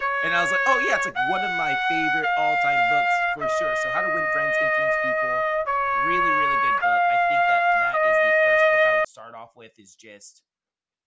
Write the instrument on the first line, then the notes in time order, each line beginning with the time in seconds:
trumpet
0.00 C#5
1.15 F#5
2.22 F5
3.40 D#5
5.66 C#5
6.81 F5
7.93 D#5